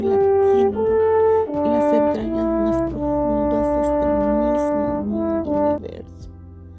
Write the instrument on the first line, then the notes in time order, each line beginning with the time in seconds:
horn
0.00 G4
0.75 A4
1.47 D4
2.21 E4
2.91 D4
5.09 E4
5.44 D4